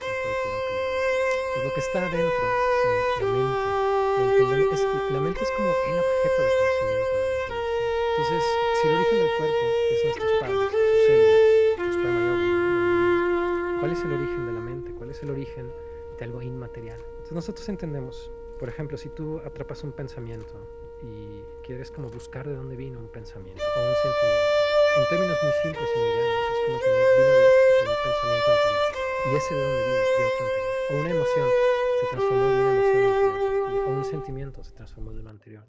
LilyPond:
\new Staff \with { instrumentName = "violin" } { \time 4/4 \tempo 4 = 56 c''2 b'4 g'4~ | g'4 c''2 ais'4~ | ais'4. a'16 g'16 a'4 f'4~ | f'2 ais'2~ |
ais'1~ | ais'2 d''2 | ais'4 c''4 d''4 c''4~ | c''4 b'4 g'2 | }